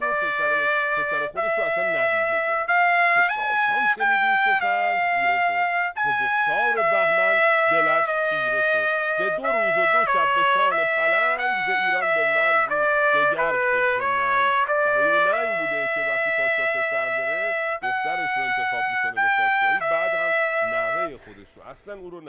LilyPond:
\new Staff \with { instrumentName = "trumpet" } { \time 4/4 \tempo 4 = 91 d''2 e''2 | f''4 gis''4 g''4 f''4~ | f''4 gis''4~ gis''16 e''4.~ e''16~ | e''16 dis''2 e''4 cis''8.~ |
cis''16 e''4 fis''4 e''4 d''8.~ | d''16 b'4 cis''4 d''4 e''8.~ | e''2. fis''4~ | fis''4 g''4 e''2 | }